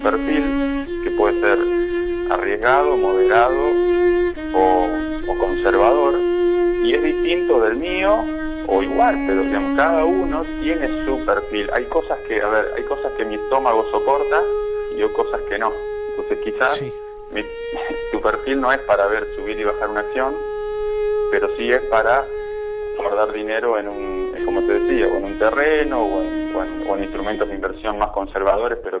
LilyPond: \new Staff \with { instrumentName = "viola" } { \time 4/4 \tempo 4 = 69 cis'4 f'2 fis'4 | f'4 dis'4 f'2~ | f'4 dis'4 cis'2 | dis'4 gis'2.~ |
gis'1 | ais'4 gis'2.~ | gis'2.~ gis'8 fis'8 | f'4 dis'2. | }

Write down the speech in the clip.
perfil que puede ser arriesgado, moderado o, conservador, y es distinto del mío o igual, pero digamos, cada uno tiene su perfil. Hay cosas que, a ver, hay cosas que mi estómago soporta y yo cosas que no. Entonces quizás tu perfil no es para ver subir y bajar una acción, pero sí es para guardar dinero en un, eh, como te decía, o en un terreno o en, instrumentos de inversión más conservadores, pero